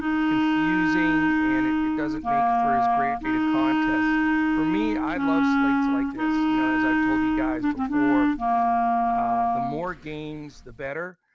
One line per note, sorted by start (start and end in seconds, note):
0.00 2.21 D#4
2.21 3.20 A#3
3.21 5.14 D#4
5.14 6.13 C#4
6.15 7.60 D#4
7.60 7.72 D4
7.75 7.87 C4
7.88 8.37 D4
8.37 9.84 A#3